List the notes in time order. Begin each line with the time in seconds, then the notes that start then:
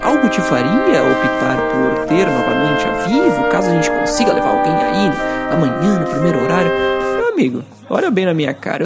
0.00 C4 D#4 G4 C5
1.55 A#3
2.06 A3 C5 F5
3.09 A#3 D4 A#4
3.61 G#4
4.12 B3 G4 G5
5.15 C4 D#4 D#5
5.68 F4
6.20 G4 C5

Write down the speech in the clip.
Algo te faria optar por ter novamente a Vivo, caso a gente consiga levar alguém aí amanhã no primeiro horário? Meu amigo, olha bem na minha cara.